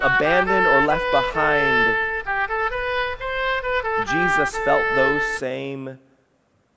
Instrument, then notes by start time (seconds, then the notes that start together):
oboe
0.00 F#4
0.23 G4
0.45 A4
0.88 B4
1.33 A4
2.25 G4
2.48 A4
2.70 B4
3.19 C5
3.63 B4
3.83 A4
4.06 G4
4.52 A4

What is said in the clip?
abandoned or left behind, Jesus felt those same